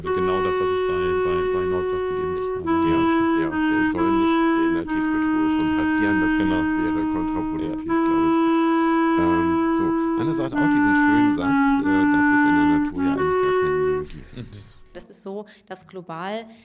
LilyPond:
\new Staff \with { instrumentName = "clarinet" } { \time 4/4 \tempo 4 = 137 fis'1~ | fis'2 e'2 | dis'4 e'2 dis'4~ | dis'1~ |
dis'2 e'2~ | e'1 | d'2 cis'4 d'4~ | d'4. cis'8 fis'2 | }